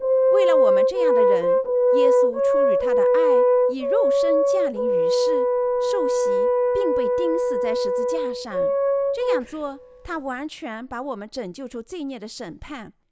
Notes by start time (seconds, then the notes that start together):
0.00 C5
0.93 B4
1.40 C5
1.65 B4
2.33 C#5
2.80 B4
3.79 C#5
4.75 B4
8.50 C#5
9.19 B4